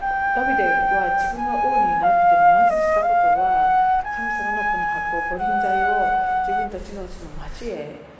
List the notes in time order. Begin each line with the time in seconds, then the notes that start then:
0.00 G5
1.35 G#5
2.02 F5
2.70 D#5
3.02 F5
3.35 F#5
4.03 G#5
5.37 F#5